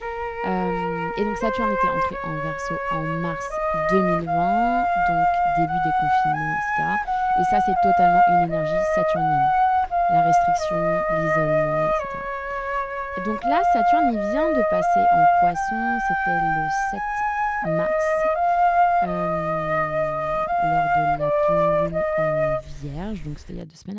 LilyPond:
\new Staff \with { instrumentName = "flute" } { \time 4/4 \tempo 4 = 85 ais'2 c''4 cis''4~ | cis''4 dis''4 f''2 | fis''4 gis''4 fis''4 f''4 | dis''4 fis''4 f''4 dis''4~ |
dis''4 cis''2 f''4 | dis''4 f''4 g''2 | gis''4 dis''4 f''4 dis''4~ | dis''4 f''4 d''4 dis''4 | }